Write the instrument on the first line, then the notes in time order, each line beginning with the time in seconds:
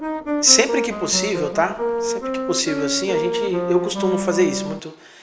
bassoon
0.00 D#4
0.25 D4
0.45 C4
0.67 A#3
0.89 G#3
1.11 F#3
1.32 F3
1.52 G#3
1.77 A#3
2.20 C4
2.63 C#4
3.07 A#3
3.51 F3
3.93 G3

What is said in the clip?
sempre que possível, tá? Sempre que possível, assim, a gente, eu costumo fazer isso muito.